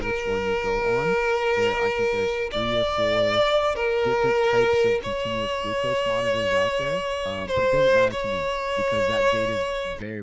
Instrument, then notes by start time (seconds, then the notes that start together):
violin
0.00 A#4
2.51 D5
3.75 A#4
5.03 C#5
7.47 C5
8.11 C#5